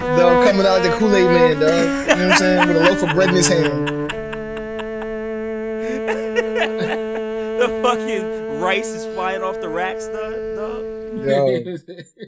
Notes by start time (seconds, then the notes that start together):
0.00 B3
0.51 A#3
1.00 B3
1.52 C#4
2.07 D4
3.08 D3
4.10 A3